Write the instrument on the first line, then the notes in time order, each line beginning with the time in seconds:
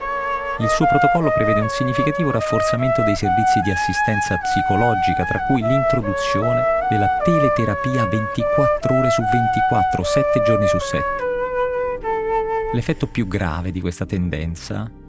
flute
0.00 C#5
0.59 D#5
0.80 F5
1.21 D#5
1.61 C#5
2.37 D#5
2.78 E5
3.21 F#5
3.62 G#5
4.41 F#5
5.21 G#5
5.38 F#5
5.61 E5
6.02 C#5
6.41 E5
6.81 F#5
7.19 D5
7.57 C#5
8.38 D5
8.81 E5
9.20 F#5
10.02 D5
10.79 C#5
11.19 B4
12.03 A4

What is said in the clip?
Il suo protocollo prevede un significativo rafforzamento dei servizi di assistenza psicologica, tra cui l'introduzione della teleterapia 24 ore su 24, 7 giorni su 7. L'effetto più grave di questa tendenza